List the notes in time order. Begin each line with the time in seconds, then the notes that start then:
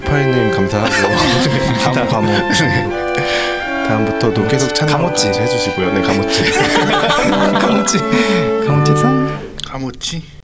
0.00 E4 G4 C5 G5
0.69 F4 A5
1.43 C4 E4 A#5
2.12 F4 A5
2.89 B3 D5 G5
3.59 C#4 E4 F5
3.95 A4
4.30 D4 F#5
5.01 B4 G5
5.07 B3
5.76 C#4 E4 A4
6.48 D4 F#5
7.22 G3 B4 E5
7.57 C#4
7.76 B3
7.93 A3 C#4 A4
8.64 D3 F#4 D5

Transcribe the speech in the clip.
파이님 감사하고 다음 과목. 다음부터도 가모찌. 계속 참여 가모찌. 해주시고요. 네, 가모찌. 가모찌 가모찌 상. 가모찌.